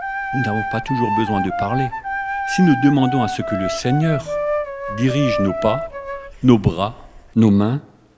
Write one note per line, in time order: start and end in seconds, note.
0.00 0.85 G5
0.86 1.25 A5
1.25 1.46 G5
1.48 1.68 F5
1.68 1.89 G5
1.91 2.01 A5
2.03 2.95 G5
2.95 3.37 F#5
3.38 3.80 E5
3.81 4.01 F#5
4.01 4.22 E5
4.25 4.64 D5
4.64 5.06 C#5
5.07 5.47 D5
5.47 5.89 E5
5.91 6.33 C#5